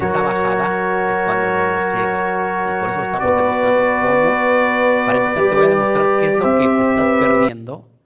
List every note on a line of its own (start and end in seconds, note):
0.00 3.20 F#3
0.00 5.35 F#4
0.00 3.22 A#4
0.00 3.19 C#5
3.19 5.36 B3
3.19 6.40 B4
3.19 6.40 D5
5.36 6.43 G3
5.36 7.49 G4
6.40 7.49 C4
6.40 6.94 C5
6.40 7.49 E5
6.97 7.49 B4